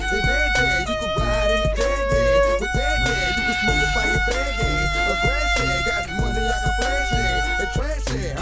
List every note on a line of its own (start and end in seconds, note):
0.00 0.86 F#5
0.86 1.73 D#5
1.76 2.61 C#5
2.61 4.33 F#5
4.33 6.07 F5
6.07 7.81 F#5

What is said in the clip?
They mad, yeah. You could ride in the jag, yeah. With that, yeah. You could smoke a fire bag, yeah. A grass, yeah. Got money I can flash, yeah. And trash, yeah.